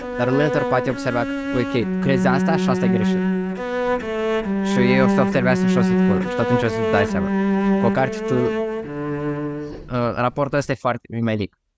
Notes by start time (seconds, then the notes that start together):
0.00 B3
0.92 C#4
1.80 F#3
3.56 B3
4.01 A3
4.44 G3
5.33 F#3
6.23 B3
6.65 A3
7.08 G3
7.97 A3
8.83 D3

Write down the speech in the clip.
Dar un mentor poate observa că, ok, tu crezi asta și asta e greșit. Și ei o să observe asta și o să spună. Și atunci o să dai seama. Cu o carte tu... Uh, raportul ăsta e foarte e mai mic.